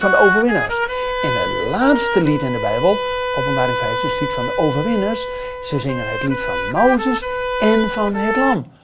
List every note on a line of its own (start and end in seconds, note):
0.00 0.43 F#4
0.47 0.68 G#4
0.68 0.88 A#4
0.88 1.78 B4
1.80 2.24 A#4
2.24 5.85 B4
5.87 6.29 C5
6.29 6.74 B4
6.75 6.97 G4
6.97 7.20 A4
7.21 8.11 B4
8.13 8.56 A4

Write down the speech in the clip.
van de overwinnaars. En het laatste lied in de Bijbel, openbaring 15, is het lied van de overwinnaars. Ze zingen het lied van Mozes en van het lam.